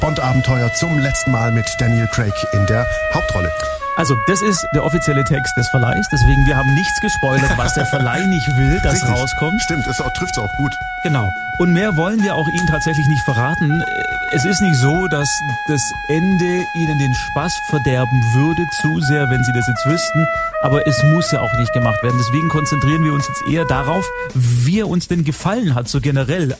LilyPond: \new Staff \with { instrumentName = "trumpet" } { \time 4/4 \tempo 4 = 79 e''2. dis''4~ | dis''4 cis''4 e''4 fis''4 | gis''2 fis''2~ | fis''1 |
gis''2 fis''2 | gis''1~ | gis''4 fis''4 e''4 dis''4 | e''8 dis''8 cis''2 b'4 | }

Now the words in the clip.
Bond-Abenteuer zum letzten Mal mit Daniel Craig in der Hauptrolle. Also, das ist der offizielle Text des Verleihs, deswegen wir haben nichts gespoilert, was der Verleih nicht will, dass Richtig. rauskommt. Stimmt, es trifft es auch gut. Genau. Und mehr wollen wir auch Ihnen tatsächlich nicht verraten. Es ist nicht so, dass das Ende Ihnen den Spaß verderben würde, zu sehr, wenn Sie das jetzt wüssten. Aber es muss ja auch nicht gemacht werden. Deswegen konzentrieren wir uns jetzt eher darauf, wie er uns denn gefallen hat, so generell.